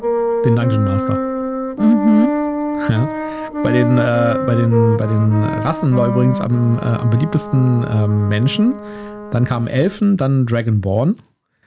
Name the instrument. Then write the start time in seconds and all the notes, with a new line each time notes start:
bassoon
0.00 A#3
0.58 C4
1.75 D4
2.93 D#4
3.52 D4
4.11 C4
4.70 A#3
4.99 G#3
5.28 D#4
5.90 G3
6.48 G#3